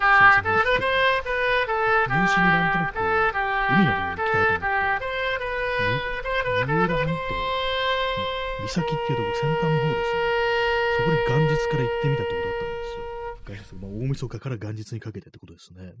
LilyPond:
\new Staff \with { instrumentName = "oboe" } { \time 4/4 \tempo 4 = 144 g'4 a'8 b'8 c''4 b'4 | a'4 g'2 a'4 | g'2 a'4 g'4 | c''4 b'2 c''8 b'8 |
a'8 b'8 c''2.~ | c''4 ais'2.~ | ais'1~ | ais'1 | }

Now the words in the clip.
久々に言いますけども。年始になんとなくこう、海の方行きたいと思って、み、三浦半島の岬っていうとこ先端の方ですね。そこに元日から行ってみたってことだったんですよ。元日、まあ大晦日から元日にかけてってことですね。